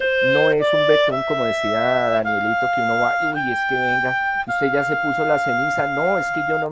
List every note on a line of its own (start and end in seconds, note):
0.00 0.54 C5
0.59 1.11 D5
1.11 2.22 E5
2.23 3.33 F5
3.33 4.44 G5
4.47 6.66 F5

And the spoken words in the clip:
no es un betún, como decía Danielito, que uno va, uy, es que venga, usted ya se puso la ceniza, no, es que yo no